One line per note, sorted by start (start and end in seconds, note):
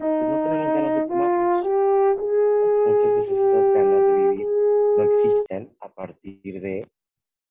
0.00 1.08 D#4
1.08 1.62 F4
1.62 2.16 G4
2.18 3.27 G#4
3.27 4.36 G4
4.36 5.45 G#4